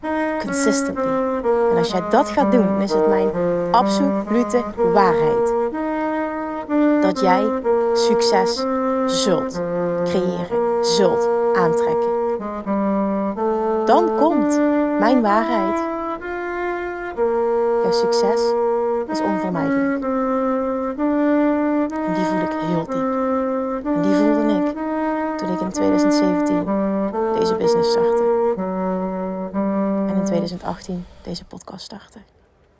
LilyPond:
\new Staff \with { instrumentName = "bassoon" } { \time 4/4 \tempo 4 = 63 dis'8 cis'8 c'8 ais8 gis8 g8 dis8 f8 | g8 gis8 ais4 dis'4 d'8 c'8 | ais4 c'4 f4 ais4~ | ais4 gis16 g8. a4 d'4 |
e'4 f'4 ais2 | dis'8 cis'8 c'4 d'4 dis'4 | c'4 d'4 dis'4 d'4 | g8 a8 ais4 fis4 g4 | }